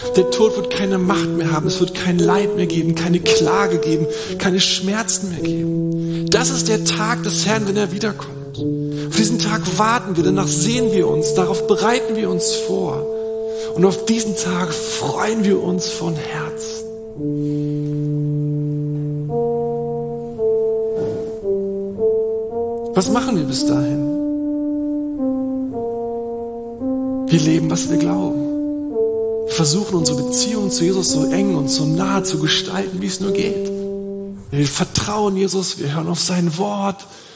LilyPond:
\new Staff \with { instrumentName = "tuba" } { \time 4/4 \tempo 4 = 56 b4 e8 fis8 gis8 e8 a4 | fis4 e2 cis4 | d8 e8 fis8 d8 a2~ | a1 |
d2 ais4 a4 | g8 a8 ais8 c'8 d'4. c'8 | ais4 c'4 d'4 a4 | b4 c'4 fis4 g4 | }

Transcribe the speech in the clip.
Der Tod wird keine Macht mehr haben, es wird kein Leid mehr geben, keine Klage geben, keine Schmerzen mehr geben. Das ist der Tag des Herrn, wenn er wiederkommt. Auf diesen Tag warten wir, danach sehen wir uns, darauf bereiten wir uns vor. Und auf diesen Tag freuen wir uns von Herzen. Was machen wir bis dahin? Wir leben, was wir glauben. Wir versuchen unsere Beziehung zu Jesus so eng und so nah zu gestalten, wie es nur geht. Wir vertrauen Jesus, wir hören auf sein Wort,